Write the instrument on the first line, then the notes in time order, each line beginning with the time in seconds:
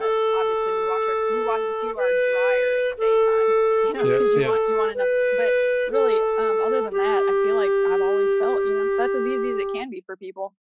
clarinet
0.00 A4
1.96 B4
2.97 A4
3.95 G#4
4.43 A4
4.94 B4
5.91 A4
6.91 G4